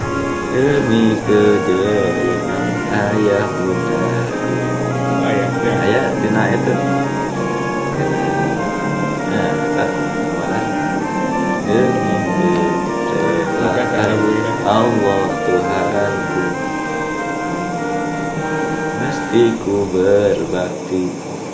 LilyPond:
<<
  \new Staff \with { instrumentName = "flute" } { \time 4/4 \tempo 4 = 98 cis''4 gis''4 fis''2 | f''4 dis''4 cis''4 dis''4 | f''4 g''4 gis''4 f''8 ais''8 | gis''4 g''4 f''2~ |
f''4 g''4 a''4 g''4 | a''4 ais''4 g''4 ais''4 | gis''8 g''8 f''4 g''2 | f''2 g''2 | }
  \new Staff \with { instrumentName = "trumpet" } { \time 4/4 gis'2 cis''4 dis''4 | ais'2. gis'4~ | gis'4 ais'4 gis'2 | cis''4 g'4 c''4 ais'4~ |
ais'2 c''8 d''8 dis''4~ | dis''4 d''4 ais'2 | dis''4 d''8 c''8 ais'4 c''4~ | c''4 ais'2. | }
  \new Staff \with { instrumentName = "clarinet" } { \time 4/4 f'4 dis'4 ais'4 gis'4~ | gis'8 f'8 fis'4 f'4 dis'4 | cis'2 dis'4 cis'8 dis'8 | f'4 dis'2 d'4~ |
d'4 dis'4. f'8 g'4 | f'2 dis'4 f'4 | dis'4 ais'8 gis'8 g'8 f'8 dis'4~ | dis'4 d'4 dis'4 d'4 | }
  \new Staff \with { instrumentName = "double bass" } { \time 4/4 cis'4 c'4 ais4 c'4 | d'4 dis'4 ais4 c'4 | cis'4 ais4 c'4 cis'4 | ais4 dis4 gis4 ais4~ |
ais4 dis'8 d'8 c'2 | f4 ais4 dis'4 d'4 | c'4 ais8. d'16 dis'8 d'8 c'8 ais8 | gis8 f8 ais4 dis2 | }
>>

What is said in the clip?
demi kejayaan ayah bundaku ayah ya. ayah dina itu dina ya eta mana demi ke. Allah Tuhanku. Mesti ku berbakti